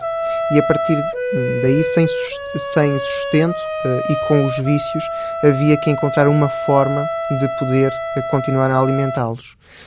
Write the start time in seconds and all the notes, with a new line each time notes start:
0.00 E5
1.13 B4
2.30 C#5
3.46 D#5
4.63 E5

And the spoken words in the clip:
E a partir daí, sem, sem sustento e com os vícios, havia que encontrar uma forma de poder continuar a alimentá-los.